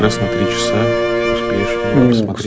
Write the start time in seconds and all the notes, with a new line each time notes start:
0.00 A#2 A#3 F4 D5
1.56 A#3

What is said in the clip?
раз на три часа успеешь много посмотреть.